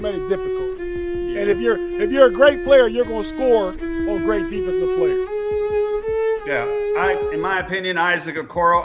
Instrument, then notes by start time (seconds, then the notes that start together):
viola
0.00 F#4
0.77 F4
3.00 D#4
3.80 E4
4.52 F#4
5.26 G#4
6.02 A4
6.39 G#4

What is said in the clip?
made it difficult. Yeah. And if you're if you're a great player, you're going to score on great defensive players. Yeah, I, in my opinion, Isaac Okoro.